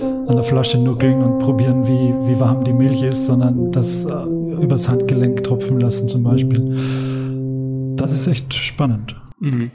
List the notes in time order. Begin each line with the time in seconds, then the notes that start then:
0.00 C4
0.27 A#3
0.98 C4
3.56 F3
4.22 E3
4.57 F3
4.88 G3
6.25 C3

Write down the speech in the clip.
an der Flasche nuckeln und probieren, wie, wie warm die Milch ist, sondern das äh, übers Handgelenk tropfen lassen zum Beispiel. Das ist echt spannend. Mhm.